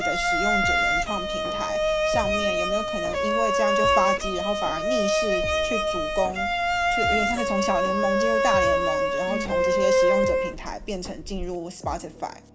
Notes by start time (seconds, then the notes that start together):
0.00 F5
1.06 D#5
3.13 C#5
4.20 D#5
6.34 F5
7.36 C#5
9.48 C5